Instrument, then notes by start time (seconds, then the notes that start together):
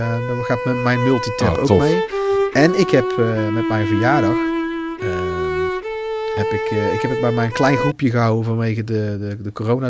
violin
0.00 B4
1.67 A4
2.10 G4
2.53 F#4
3.35 E4
4.98 F#4
5.82 A4
7.51 B4